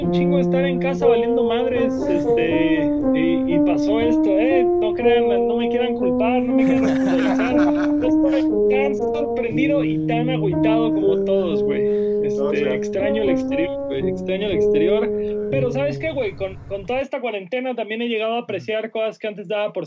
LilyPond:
\new Staff \with { instrumentName = "tuba" } { \time 4/4 \tempo 4 = 120 f2 ais4. c'8 | d'8 ais8 dis'8 d'8 c'4 d'4 | dis'4 f'4 ais2 | b4 c'2 d'4 |
dis'4 gis4 ais4 dis4~ | dis4 dis'4 g4 gis4~ | gis2 cis'8 c'8 cis'4 | fis4 gis2 cis4 | }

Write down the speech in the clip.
un chingo estar en casa valiendo madres, este, y, y pasó esto, eh, no crean, no me quieran culpar, no me quieran responsabilizar, yo estoy tan sorprendido y tan agüitado como todos, güey, este, O sea. extraño el exterior, güey, extraño el exterior, pero ¿sabes qué, güey? Con, con toda esta cuarentena también he llegado a apreciar cosas que antes daba por